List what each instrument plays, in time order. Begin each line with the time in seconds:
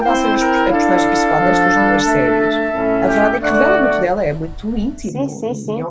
0.00 bassoon C4, clarinet E4, oboe C5, flute G5
0.40 oboe A#4
0.68 bassoon D4, oboe A4, flute F5
1.38 bassoon F3, clarinet D4
1.73 bassoon G3
2.04 bassoon A3, flute E5
2.72 bassoon A2, clarinet C#4
3.06 oboe G4
3.37 bassoon D3, clarinet A3, oboe F#4, flute D5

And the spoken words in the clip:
de ela ser a personagem principal destas duas séries, a verdade é que revela muito dela, é muito íntimo Sim, sim, sim, é um